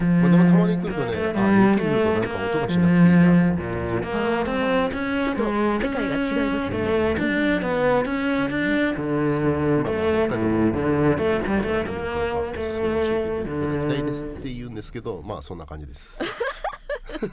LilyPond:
\new Staff \with { instrumentName = "cello" } { \time 4/4 \tempo 4 = 134 f2 ais8 a8 g4 | a4 ais4 f2 | ais,4 ais4 c'4 cis'4 | gis4 cis'2 a4 |
d'4 b4 cis'4 d'4 | d2 a4 a,4 | d4 a8 g8 a8 ais4. | a2 d2 | }